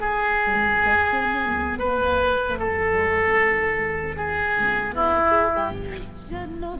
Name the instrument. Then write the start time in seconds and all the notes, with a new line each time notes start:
oboe
0.00 G#4
1.78 B4
2.59 A4
4.16 G#4
4.94 E4